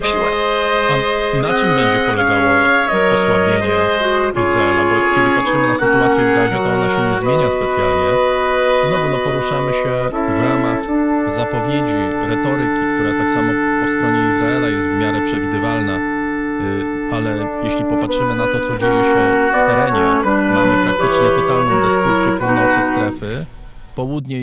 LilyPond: <<
  \new Staff \with { instrumentName = "trumpet" } { \time 4/4 \tempo 4 = 83 dis''2 fis''4 f''4 | dis''2 cis''2 | fis''2 dis''2~ | dis''2 e''4 fis''4~ |
fis''1~ | fis''1~ | fis''2. d''8 cis''8 | b'4 cis''2 b'4 | }
  \new Staff \with { instrumentName = "oboe" } { \time 4/4 c''2 dis''4 cis''4~ | cis''4 c''4 gis'2 | fis'8 gis'8 ais'4 b'2~ | b'2 a'2~ |
a'1~ | a'1~ | a'4 b'4 fis'2 | b'2 ais'4 fis'4 | }
  \new Staff \with { instrumentName = "clarinet" } { \time 4/4 gis'1 | ais'4 gis'8 fis'8 f'4. dis'8 | cis'4 fis'2.~ | fis'2 e'4 d'4~ |
d'1~ | d'1~ | d'2 cis'4 b8 cis'8 | d'4 g'4 fis'8 e'8 dis'4 | }
  \new Staff \with { instrumentName = "bassoon" } { \time 4/4 gis2 c'4 cis'4 | fis4 gis4 cis4 cis'8 b8 | ais4 fis4 b2~ | b2 cis'4 d'4~ |
d'4 d2.~ | d1 | d'4 b4 ais4 b8 a8 | g8 fis8 e4 fis4 b,4 | }
>>